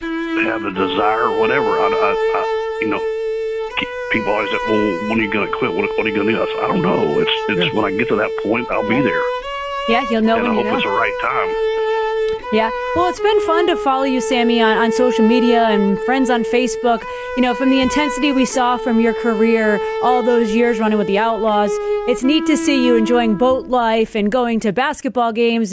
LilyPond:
\new Staff \with { instrumentName = "violin" } { \time 4/4 \tempo 4 = 81 e'4 a'2.~ | a'4 b'2 a'4~ | a'2.~ a'8. b'16~ | b'8. cis''4 b'4. a'8.~ |
a'8. b'4 gis'4 a'4~ a'16~ | a'2. b'4~ | b'4 a'2.~ | a'4 gis'4 e'2 | }